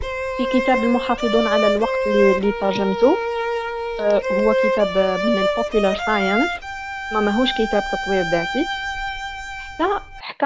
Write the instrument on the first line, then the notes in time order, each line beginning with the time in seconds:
violin
0.01 C5
1.18 D5
1.81 C5
2.42 A#4
4.21 C5
4.79 D5
5.71 D#5
5.98 F5
6.61 G5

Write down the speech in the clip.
في كتاب المحافظون على الوقت اللي, ترجمته آه، هو كتاب من ال popular science ما ماهوش كتاب تطوير ذاتي. حكى حكى